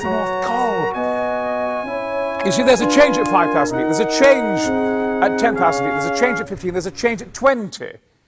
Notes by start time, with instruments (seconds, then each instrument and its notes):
0.00 tuba F#3, trombone F#4, horn C#5, trumpet A#5
0.50 horn A#4
0.93 tuba B3, horn D#5, trumpet G#5
1.83 tuba C#4, trombone E4, horn C#5
2.77 tuba D4, trombone F4, horn B4
3.27 horn A#4
3.68 trombone D#4, tuba D#4, trumpet F#5
4.63 tuba C4, horn G#4
5.55 trombone C#4, tuba C#4, trumpet F5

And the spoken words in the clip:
the North Col. You see, there's a change at 5,000 feet, there's a change at 10,000 feet, there's a change at 15, there's a change at 20.